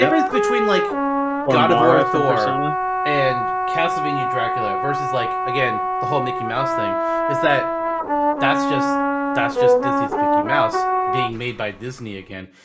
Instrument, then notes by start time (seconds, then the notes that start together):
trombone
0.00 F#4
0.32 G#4
0.90 C#4
1.50 F#4
6.55 E4
8.07 D4
8.36 C#4
9.54 B3
9.79 C#4
10.15 D4
10.44 E4
10.72 F#4